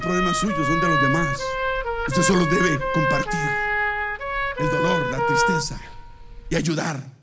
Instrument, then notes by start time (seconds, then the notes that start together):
oboe
0.00 D#5
0.47 C#5
1.38 C5
1.84 A#4
2.11 C5
2.32 C#5
2.79 C5
3.25 G#4
4.19 C#5
4.56 B4
5.16 A#4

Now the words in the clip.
problema suyo, son de los demás. Usted solo debe compartir el dolor, la tristeza y ayudar